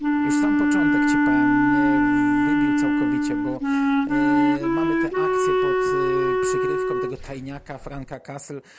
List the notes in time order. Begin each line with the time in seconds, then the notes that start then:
0.00 D4
3.60 C#4
4.07 D4
4.59 E4
5.11 F#4